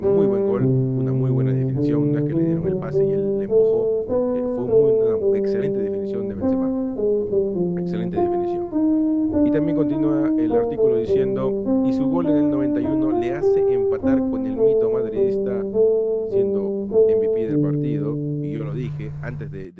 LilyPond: \new Staff \with { instrumentName = "tuba" } { \time 4/4 \tempo 4 = 103 g4 c2 d4 | e8 fis8 g4 a4 b4 | a4 g2 c'4 | gis8 g8 f4 f'4 dis'4 |
d'4 dis'4 ais8 a8 g4 | c'4 d'4 dis'8 f'8 g'4 | c'4 a4 g4 a4 | g4 a4 d2 | }